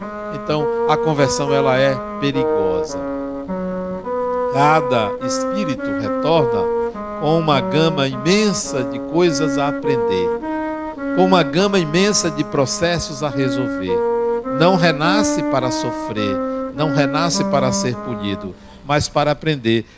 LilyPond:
\new Staff \with { instrumentName = "bassoon" } { \time 4/4 \tempo 4 = 104 gis4 ais4 b8 ais8 gis4 | dis4 cis4 fis4 b4~ | b4 c'4 cis'8 c'8 ais4 | gis4 fis4 gis4 cis4 |
cis'4 ais4 dis'4 cis'4 | gis2. cis'4 | ais4 c'4 d'4 dis'4 | c'4 cis'4 g4 gis4 | }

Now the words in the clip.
Então, a conversão ela é perigosa. Cada espírito retorna com uma gama imensa de coisas a aprender, com uma gama imensa de processos a resolver. Não renasce para sofrer, não renasce para ser punido, mas para aprender,